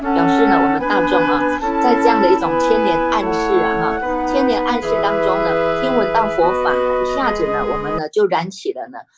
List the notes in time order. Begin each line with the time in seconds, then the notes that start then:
0.00 C#4 A4 F#5
0.78 B3 D4 B4 G#5
1.59 C#4 E4 A4 A5
2.40 B3 B4 G#5
3.19 A3 C#5 F#5
4.00 B3 D#4 B4
4.79 E3 G#4 E5
6.38 B3 F#4 D#5
7.21 G#3 G#4